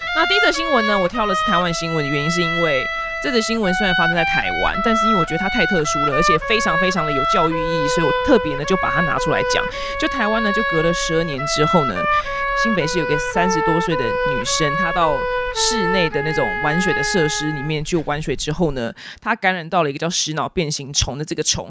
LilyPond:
\new Staff \with { instrumentName = "oboe" } { \time 4/4 \tempo 4 = 108 f''4 cis''4 dis''4 e''4~ | e''2~ e''8 fis''4 g''8 | fis''8 e''4 fis''4 e''8 d''8 cis''8~ | cis''8 e''4 b'2 cis''8~ |
cis''8 b'4 cis''2~ cis''8~ | cis''8 e''4 d''8 cis''4 b'4 | a'4 b'4 cis''4 b'4 | a'4 gis'2. | }